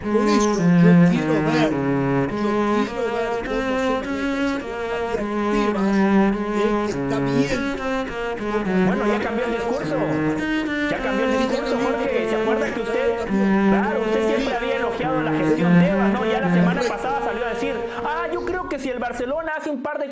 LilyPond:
\new Staff \with { instrumentName = "cello" } { \time 4/4 \tempo 4 = 104 gis4 f4 dis4 cis4 | gis4 ais4 c'4 cis'4 | ais4 gis4 g4 gis4 | cis4 cis'8 c'8 ais8 gis8 fis8 gis8 |
ais4 dis4 dis'8 d'8 c'4 | ais4 a4 ais4 g4 | a4 ais4 dis4 f8 g8 | a8 f8 ais2. | }